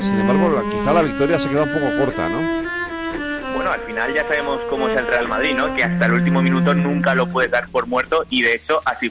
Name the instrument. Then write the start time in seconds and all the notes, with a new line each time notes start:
cello
0.00 G3
0.50 G#3
1.04 C#4
1.58 D4
2.12 E4
2.64 F4
2.89 E4
3.17 D4
3.42 C4
3.70 A#3
4.75 A3
4.98 A#3
5.28 C4
5.82 F3